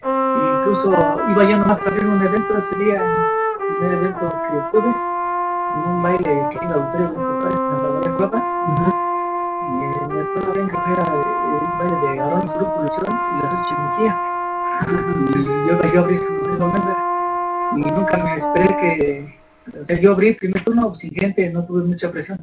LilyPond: \new Staff \with { instrumentName = "trombone" } { \time 4/4 \tempo 4 = 101 c'4. d'8 e'4 g'4~ | g'4 a'4 g'4 e'4 | f'2~ f'8 d'8 e'4 | c'2 f'2~ |
f'4 g'4 f'2~ | f'8 d'8 dis'4 f'2~ | f'4 g'4 gis'4 g'4 | f'2 dis'4 d'4 | }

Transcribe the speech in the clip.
incluso iba yo nomás a abrir un evento ese día, el primer evento que tuve, en un baile que en Auditorio Benito Juárez, Santa María Guapa. Y me acuerdo bien que era un baile de Arones Grupo Ilusión y las ocho de Mejía. Y yo, yo abrí su nombre y nunca me esperé que. O sea, yo abrí el primer turno sin gente, no tuve mucha presión.